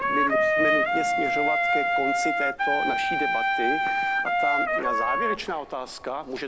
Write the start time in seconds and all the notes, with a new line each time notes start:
0.00 C#5
0.29 D#5
0.85 F5
2.58 G5
4.25 F5
4.66 D#5
4.82 C#5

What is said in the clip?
my musíme nutně směřovat ke konci této naší debaty. A ta závěrečná otázka, může